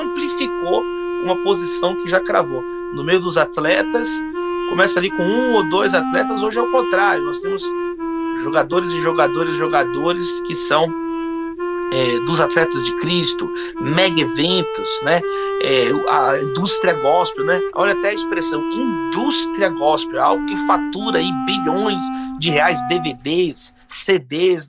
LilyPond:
\new Staff \with { instrumentName = "clarinet" } { \time 4/4 \tempo 4 = 83 f'1~ | f'4 dis'4 f'4 dis'4 | c'4 f'4~ f'16 g'16 f'8 e'4 | f'2. e'4 |
f'2. e'4 | a'4 g'2 a'4 | g'8 f'8 e'2. | d'4 c'2 b4 | }